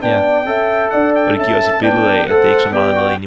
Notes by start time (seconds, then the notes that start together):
0.00 B3 D4 D5 G5
0.44 C#4 A4 E5
0.90 D4 D5 F#5
1.14 G5
1.36 C#4 E5 A5
1.81 B3 D4 D5 G5
2.27 A3 A4 C5 F#5
2.71 B3 G4 D5 G5
2.94 F#4